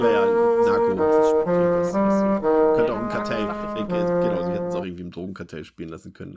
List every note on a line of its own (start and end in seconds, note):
0.00 0.96 A#3
0.96 1.45 D#3
1.45 1.91 F3
1.91 2.40 G3
2.41 2.89 D#3
2.91 3.87 G#3
3.87 4.83 F3